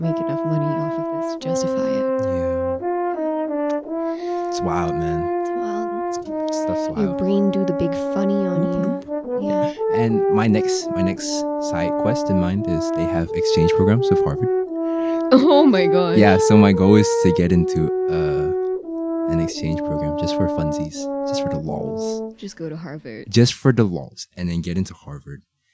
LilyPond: \new Staff \with { instrumentName = "horn" } { \time 4/4 \tempo 4 = 86 e'2 c'2 | f'8 dis'8 d'8 e'8 f'2~ | f'4 dis'4 cis'2~ | cis'4 d'16 b16 d'8 a'8 g'8 fis'8 e'8 |
d'2 e'4 a'4 | g'8 fis'8 e'4 fis'8 g'8 a'4 | ais'4 fis'2 e'4 | d'2 cis'4 a4 | }